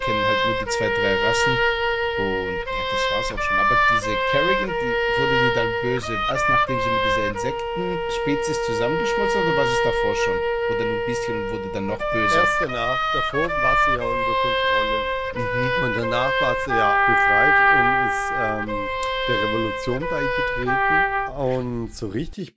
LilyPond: \new Staff \with { instrumentName = "oboe" } { \time 4/4 \tempo 4 = 90 c''4 ais'2. | c''4 d''4 c''4 ais'4~ | ais'4 dis''8 d''8 c''4 ais'4~ | ais'1~ |
ais'2 d''4 dis''4 | cis''16 d''8. c''2 b'4 | c''4 g'2. | c''2 b'4 g'4 | }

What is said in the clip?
kenne halt nur die zwei, drei Rassen und ja, das war's auch schon. Aber diese Kerrigan, die wurde die dann böse, erst nachdem sie mit dieser Insektenspezies zusammengeschmolzen hat, oder was ist davor schon? Oder nur ein bisschen und wurde dann noch böser? Erst danach, davor war sie ja unter Kontrolle. Mhm. Und danach war sie ja befreit und ist ähm, der Revolution beigetreten. Und so richtig